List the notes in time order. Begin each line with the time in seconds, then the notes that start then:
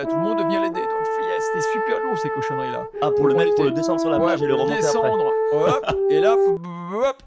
0.02 E4
0.73 A4
2.94 G#4
3.66 E4
4.38 A4
5.87 G4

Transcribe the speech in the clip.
à tout le monde de venir l'aider. Donc c'était super lourd ces cochonneries-là. Ah, pour Donc, le mettre, pour le descendre sur la Ouais, plage et le remonter descendre, hop, et là, hop,